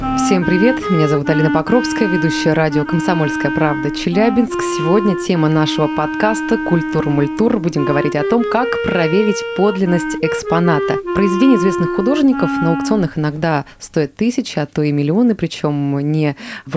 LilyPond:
\new Staff \with { instrumentName = "clarinet" } { \time 4/4 \tempo 4 = 147 c'4 dis'4 gis'4 d'4 | dis'2~ dis'8 d'8 dis'4~ | dis'2 c'4 f'4~ | f'4 dis'2.~ |
dis'2. f'4 | g'8 gis'8 ais'2. | dis'4 ais'8 gis'8 g'4 f'4~ | f'2 cis'2 | }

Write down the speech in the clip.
Всем привет, меня зовут Алина Покровская, ведущая радио «Комсомольская правда» Челябинск. Сегодня тема нашего подкаста «Культур-мультур». Будем говорить о том, как проверить подлинность экспоната. Произведения известных художников на аукционах иногда стоят тысячи, а то и миллионы, причем не в